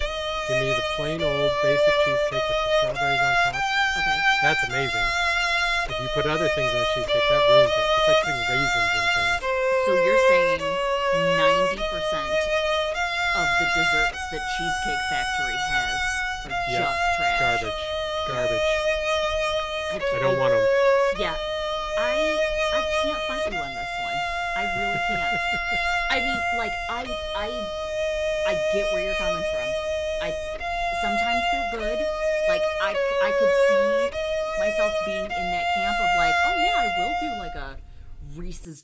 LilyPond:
\new Staff \with { instrumentName = "violin" } { \time 4/4 \tempo 4 = 51 dis''4 d''4 dis''8 f''8 g''4 | f''4 dis''4 d''8 dis''8 f''4 | c''4 cis''4 dis''4 f''4 | fis''2 f''4 dis''4~ |
dis''4 cis''4 dis''2 | f''2. dis''4~ | dis''2 f''4 dis''4 | cis''4 dis''4 f''2 | }